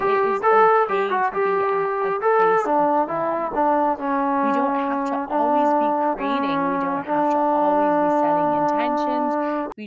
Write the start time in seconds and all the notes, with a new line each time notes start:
0.00 G4
0.43 A4
0.88 G4
1.10 F#4
1.32 G4
2.21 A4
2.65 D4
3.07 E4
3.54 D4
3.98 C#4
5.29 D4
6.18 C#4
7.05 D4